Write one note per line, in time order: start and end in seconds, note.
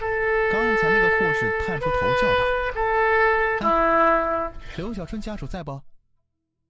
0.00 1.81 A4
1.81 2.72 B4
2.75 3.62 A4
3.62 4.52 E4